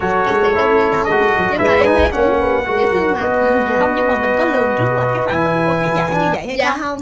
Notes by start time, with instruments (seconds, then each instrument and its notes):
0.00 tuba F#3, trombone F#4, horn A4, trumpet C#5
0.27 tuba G#3
0.54 tuba A3, trombone E4
1.04 tuba G#3, trumpet D#5
1.10 trombone F#4
1.37 tuba F#3
1.57 tuba G#3, trombone E4, horn B4, trumpet E5
1.84 trombone D#4, trumpet G#5
2.11 tuba A#3, trombone C#4, horn C#5, trumpet F#5
2.39 horn B4
2.65 tuba G#3, trombone F#4, horn A#4
2.91 tuba F#3
3.18 tuba B3, horn B4, trumpet D#5
4.78 tuba B2
5.29 tuba E3, trombone E4, trumpet G#5
6.11 trombone D4